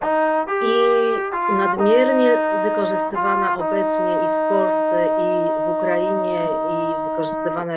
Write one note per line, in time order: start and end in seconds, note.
0.02 0.47 D#4
0.47 1.32 G4
1.32 1.77 F4
1.79 3.13 D#4
3.14 3.59 F4
3.59 7.62 D#4